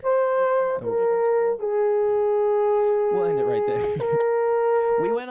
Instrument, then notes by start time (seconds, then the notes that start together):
horn
0.03 C5
0.83 A#4
1.59 G#4
3.99 A#4